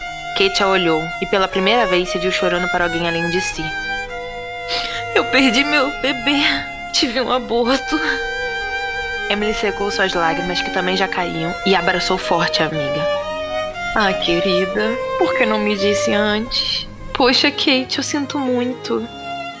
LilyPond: \new Staff \with { instrumentName = "violin" } { \time 4/4 \tempo 4 = 118 f''2. cis''4 | dis''4 f''8 fis''8 gis''4 g''4 | f''1~ | f''2. g''4~ |
g''2~ g''8 f''8 g''4~ | g''2 f''2 | dis''4 d''4 dis''4 f''8 dis''8 | d''4 c''2 d''4 | }